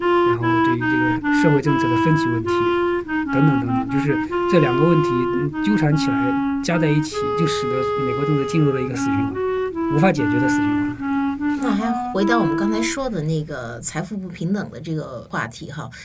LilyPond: \new Staff \with { instrumentName = "clarinet" } { \time 4/4 \tempo 4 = 148 f'4 e'4 dis'4 d'4 | e'2 f'4. dis'8 | cis'4 c'8 cis'8 dis'8 f'4.~ | f'4. dis'4 cis'4.~ |
cis'8 dis'4 gis'2~ gis'8~ | gis'2 cis'4 fis'4 | e'4 d'2 cis'4 | d'8 cis'8 b4 e'2 | }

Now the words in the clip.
然后对于这个社会政策的分歧问题，等等等等，就是这两个问题纠缠起来加在一起，就使得美国政治进入了一个死循环，无法解决的死循环。那还回到我们刚才说的那个财富不平等的这个话题哈，